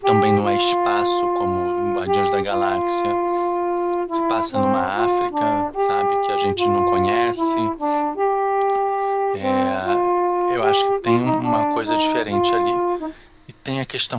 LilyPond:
\new Staff \with { instrumentName = "saxophone" } { \time 4/4 \tempo 4 = 147 g'4 f'2.~ | f'4 g'4 f'2~ | f'2 e'4 c'4 | f'4 d'4 g'2 |
f'2 e'4 d'4 | g'2. c'4 | f'2 g'4 f'8 dis'8 | d'4 dis'4 f'4.~ f'16 dis'16 | }